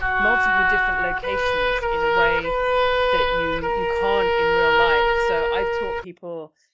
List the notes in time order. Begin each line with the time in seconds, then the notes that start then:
0.00 F#4
1.22 B4
1.81 A#4
2.43 B4
3.62 A#4